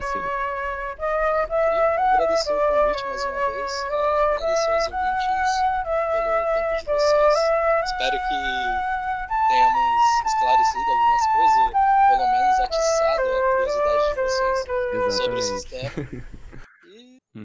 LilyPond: \new Staff \with { instrumentName = "flute" } { \time 4/4 \tempo 4 = 123 cis''2 dis''4 e''4 | fis''8 e''8 d''4 cis''2 | d''4 e''4 fis''2 | e''2 d''4 e''4 |
fis''2. a''4 | ais''4 a''4 ais''4 a''4 | g''4 fis''4 e''4 c''4 | d''4 c''4 b'2 | }